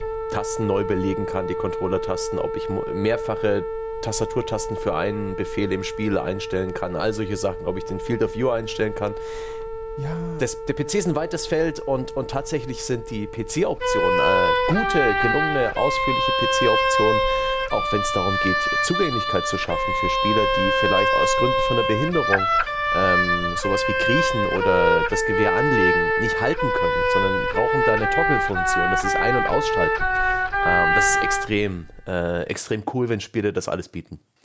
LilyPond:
\new Staff \with { instrumentName = "oboe" } { \time 4/4 \tempo 4 = 61 a'1~ | a'1~ | a'1~ | a'2 b'4 g'4 |
c''2 d''2 | c''2~ c''8 d''16 e''16 d''4 | c''4 ais'8 a'4. b'4 | a'8 g'8 fis'8 g'8 a'8 fis'8 g'4 | }